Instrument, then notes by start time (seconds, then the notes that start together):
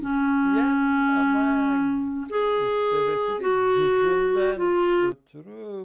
clarinet
0.00 C#4
2.29 G#4
3.40 F#4
4.56 F4